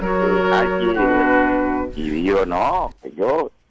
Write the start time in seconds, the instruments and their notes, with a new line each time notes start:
0.00 bassoon F#3, clarinet F#4, oboe A#4, flute C#5
0.94 bassoon B2, clarinet D4, oboe F#4, flute B4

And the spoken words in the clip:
eh, ayer y dijo, no, que yo,